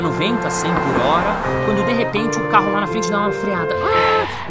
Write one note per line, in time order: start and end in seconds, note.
0.00 1.43 F3
0.00 1.42 F4
0.00 1.21 A4
0.00 1.42 C5
1.26 1.40 A#4
1.40 2.13 C3
1.40 1.77 G4
1.40 2.11 C5
1.40 2.14 D#5
1.77 1.95 F4
1.96 2.14 D#4
2.13 2.48 D3
2.13 3.91 F4
2.13 2.84 A#4
2.13 2.83 D5
2.48 2.84 D#3
2.83 3.22 F3
2.83 3.20 A4
2.83 4.24 C5
3.22 3.57 G3
3.22 3.57 A#4
3.57 3.92 A3
3.57 4.24 C5
3.91 4.24 F3
3.91 4.24 D#4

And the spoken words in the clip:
90, 100 por hora, quando de repente o carro lá na frente dá uma freada. Ah!